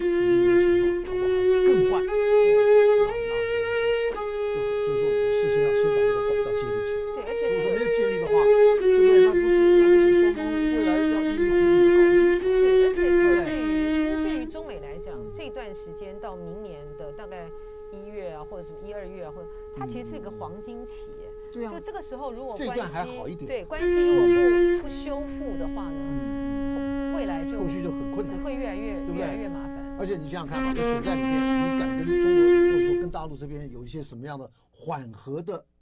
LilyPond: \new Staff \with { instrumentName = "viola" } { \time 4/4 \tempo 4 = 58 f'4 fis'4 gis'4 ais'4 | gis'2. ais'4 | gis'8 fis'8 f'4 dis'4 f'4 | fis'8 f'8 dis'4 gis'2~ |
gis'1~ | gis'2. f'4 | cis'1~ | cis'4. c'16 ais16 c'4 f'4 | }